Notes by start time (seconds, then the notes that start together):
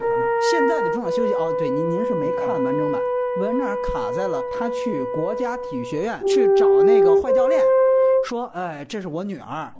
0.00 A#4
1.02 B4
6.21 G4
7.26 C5